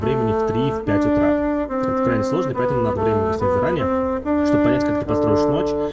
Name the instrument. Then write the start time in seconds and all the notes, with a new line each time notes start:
bassoon
0.00 A3
0.85 D4
1.68 C4
2.54 B3
2.95 A3
3.39 B3
3.77 C4
4.24 D4
5.05 D3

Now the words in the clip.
времени в 3-5 утра. Это крайне сложно, и поэтому надо время выяснять заранее чтобы понять, как ты построишь ночь,